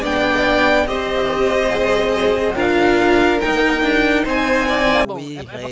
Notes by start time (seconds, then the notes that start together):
0.00 B3 D4 D5 G5
0.86 C4 G4 C5 D#5
1.70 G#4
2.55 D4 F4 A#4 F5
3.40 D#4 G5
3.82 D4
4.24 C4 C5 G#5
4.68 D5